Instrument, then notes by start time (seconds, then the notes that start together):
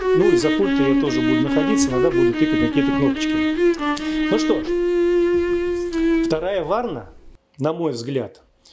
viola
0.00 F#4
0.21 F4
0.41 D#4
0.61 C#4
1.06 D#4
1.45 C#4
1.90 F#4
2.11 F4
2.33 D#4
2.71 C#4
3.15 D#4
3.56 F4
3.78 D4
3.99 D#4
4.66 F4
5.91 E4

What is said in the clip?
Ну и за пульта я тоже буду находиться, иногда буду тыкать на какие-то кнопочки. Ну что ж, вторая варна, на мой взгляд,